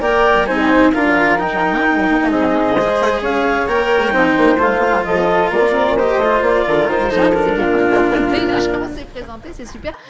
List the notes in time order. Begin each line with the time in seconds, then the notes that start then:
0.00 A#3 A#4 D5 G5
0.46 C4 D#4 C5 G#5
0.93 D4 F4 A#4 F5
1.38 D#4 G5
2.29 C4 G#4 D#5
2.75 G#3 G#4 C5
3.21 C#4 C#5 F5
3.67 A#3 A#4 G5
4.10 C4 D#4 C5
4.37 A#3
4.57 A3 F4 F5
5.04 F3 A4 D#5
5.49 A#3 A#4 D5
5.96 G4 C5 D#5
6.16 A3
6.23 F4
6.41 A#3 D5
6.66 D3 A#4
6.87 D#3 C5
7.10 F3 D#4 A4
7.32 D4 A#4
7.56 A#2 F4